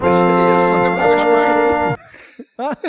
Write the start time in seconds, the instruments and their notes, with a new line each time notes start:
0.00 tuba F3, trombone C4, horn A4, trumpet F5
0.99 tuba A#3, trombone D4, horn A#4